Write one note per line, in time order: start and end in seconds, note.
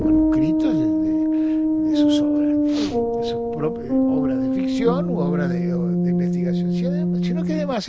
0.00 1.91 D#4
1.91 2.88 D4
2.91 3.88 A#3
3.88 4.84 C4
4.84 7.73 F3